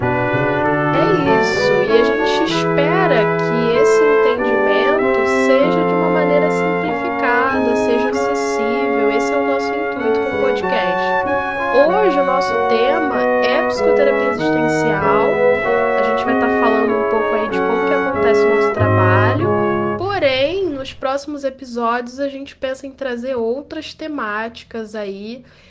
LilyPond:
<<
  \new Staff \with { instrumentName = "trumpet" } { \time 4/4 \tempo 4 = 96 b'4 a'4 d''4 cis''4 | b'2 c''4 d''4 | e''4 f''2. | gis''4 f''2. |
fis''4 a''4 gis''4 fis''4~ | fis''4 dis''4 e''4 fis''4 | e''2 dis''4 cis''4 | fis''4 e''4 dis''4 cis''4 | }
  \new Staff \with { instrumentName = "horn" } { \time 4/4 fis'2. e'8 fis'8 | gis'2 a'4 g'4~ | g'4 a'2 ais'4 | gis'1 |
a'8 b'8 cis''2.~ | cis''4 b'2 ais'4 | b'4 cis''4 gis'2 | a'4 gis'4 fis'4 f'4 | }
  \new Staff \with { instrumentName = "trombone" } { \time 4/4 d'2 a8 b8 cis'8 d'8 | e'2. d'4 | c'2. cis'4 | dis'4 cis'2.~ |
cis'4 fis'4. f'8 fis'4~ | fis'2 b8 cis'8 dis'4 | cis'8 b8 fis'2 e'8 dis'8 | cis'2 c'4 gis4 | }
  \new Staff \with { instrumentName = "tuba" } { \time 4/4 b,8 cis8 d8 e8 fis8 gis8 a4 | e2 a4 b4 | c'4 f2 ais4 | c'4 cis'2. |
a8 gis8 fis4 cis'4 fis4 | ais4 b4 gis4 dis4 | gis4 ais4 c'4 cis'4 | fis4 gis4 gis,4 cis4 | }
>>